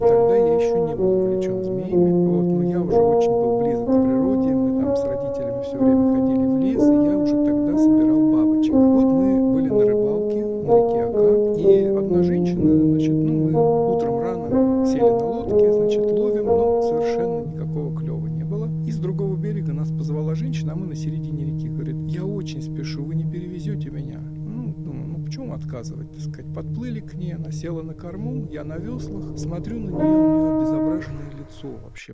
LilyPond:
\new Staff \with { instrumentName = "tuba" } { \time 4/4 \tempo 4 = 62 ais4 fis4 f4 ais4 | c'4 cis'4 c'4 d'4 | dis'4 c'4 gis4 ais8 gis8 | g8 f8 dis4 ais4 c'8 ais8 |
gis4 ais4 dis2~ | dis1~ | dis1~ | dis2. dis'4 | }